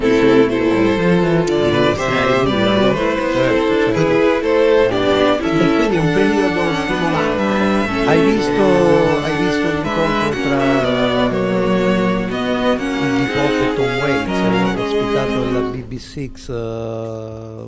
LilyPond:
<<
  \new Staff \with { instrumentName = "violin" } { \time 4/4 \tempo 4 = 122 a'4 c''2 d''4 | e''4 d''4 c''2 | b'4 c''4 d''4 e''4 | fis''2. e''4~ |
e''4 fis''2. | e''4 fis''8 e''8 d''4 cis''4~ | cis''4 dis''4 fis''2 | f''4 dis''8 f''16 fis''16 dis''2 | }
  \new Staff \with { instrumentName = "violin" } { \time 4/4 e'4 a'2~ a'8 b'8 | c''4 b'2 a'4 | gis'4 a'4 g'4 a'4~ | a'2 b'2 |
a'1 | b'4 fis'2.~ | fis'2. gis'4~ | gis'4 ais'4 gis'4. fis'8 | }
  \new Staff \with { instrumentName = "viola" } { \time 4/4 c'4 e'4 f'2 | g'4. fis'8 e'2~ | e'2 d'4 e'4 | d'1 |
cis'4 d'2.~ | d'4 cis'4 b4 ais4~ | ais4 b4 cis'4 dis'4 | cis'2. c'4 | }
  \new Staff \with { instrumentName = "cello" } { \time 4/4 a4. g8 f8 e8 d4 | c4 g4 a8 b8 c'8 d'8 | e'4 a4 b4 cis'4 | d'4. cis'8 b8 a8 g4 |
a4 d2 d'4 | gis4 ais4 b4 fis4~ | fis4 b4 ais4 c'4 | cis'4 fis4 gis2 | }
>>